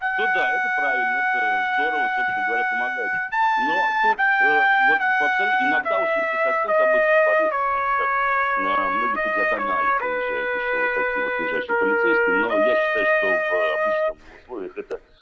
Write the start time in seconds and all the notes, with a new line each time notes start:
0.00 F#5
3.31 A5
4.17 G5
4.99 F#5
5.84 E5
6.67 D#5
7.51 C#5
9.15 D#5
9.58 C#5
10.00 B4
11.68 A#4
12.49 D#5